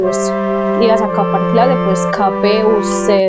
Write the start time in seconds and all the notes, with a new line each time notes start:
0.00 G3 G4 C5 E5
1.06 F3 A4 D5
2.13 G3 G4 B4
2.66 F4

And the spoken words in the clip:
vos ibas a capar clase, pues cape, usted